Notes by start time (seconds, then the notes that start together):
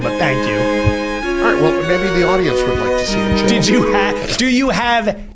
0.00 G#3 D#4 C5 G#5
1.21 C#4 F4 C#5
1.80 A#3 F#4 F#5
2.43 B3 B4 D#5
3.05 G3 D#4 A#4
3.65 G#3 G#4 B4